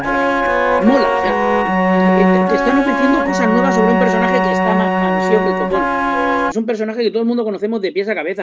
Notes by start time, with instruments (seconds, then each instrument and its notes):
0.00 cello C#4, trombone F4, horn C#5, clarinet G#5
0.46 cello B3
0.82 cello A#3, trombone F#4, clarinet A#5
1.24 cello G#3, horn B4
1.66 cello F#3, horn C#5
2.47 cello C#4, clarinet G#5
2.85 trombone F4
3.26 cello F#3, trombone F#4, clarinet A#5
5.71 cello C#4, trombone F4, clarinet G#5
6.12 horn B4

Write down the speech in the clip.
calaga. Mola, o sea, eh, te te están ofreciendo cosas nuevas sobre un personaje que está más pansío que el copón. Es un personaje que todo el mundo conocemos de pies a cabeza.